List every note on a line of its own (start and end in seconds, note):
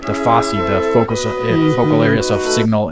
0.00 0.54 C#4
0.00 1.07 E4
0.00 0.54 G#4
0.00 1.08 E5
0.54 1.07 C4
0.54 1.08 A4
1.07 2.41 B3
1.07 2.14 F#4
1.07 2.15 B4
1.07 2.15 D#5
2.14 2.66 D#4
2.14 2.66 F#4
2.14 2.66 B4
2.43 2.66 A3